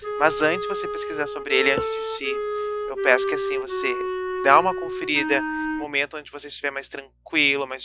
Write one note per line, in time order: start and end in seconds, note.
0.02 1.47 G#4
1.47 2.20 A4
2.21 2.94 G#4
2.94 3.66 G4
3.66 5.12 F#4
5.12 5.84 D#4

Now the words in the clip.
mas antes de você pesquisar sobre ele, antes de assistir, eu peço que assim você dá uma conferida momento onde você estiver mais tranquilo, mais